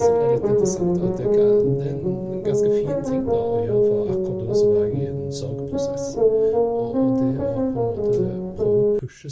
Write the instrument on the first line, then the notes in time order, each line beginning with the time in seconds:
tuba
0.00 A#3
0.42 G#3
0.60 F#3
0.79 F3
1.01 F#3
1.23 G#3
1.63 C#3
2.03 F#3
2.43 G#3
2.86 C#4
3.05 C4
3.27 A#3
3.67 G#3
4.06 F#3
4.49 G#3
4.92 C#3
5.72 C#4
6.16 A3
6.53 A#3
6.93 C4
7.38 C#4
7.55 C4
7.76 A#3
7.96 G#3
8.16 F#3
8.58 G#3